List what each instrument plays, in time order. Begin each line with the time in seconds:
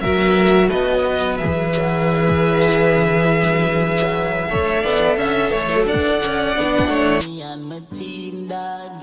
0.00 cello F#3, viola F#4, violin A#4 E5
0.68 cello B3, violin B4 D#5
1.37 cello E3, viola G#4, violin E5
4.48 cello A3, viola A4, violin C#5
4.82 cello B3, violin D5
5.16 cello C#4, violin E5
5.51 cello A3, violin C#5
5.85 cello D4, violin D5 F#5
6.23 cello C#4
6.56 cello B3, viola D4
6.88 cello A3, violin C#5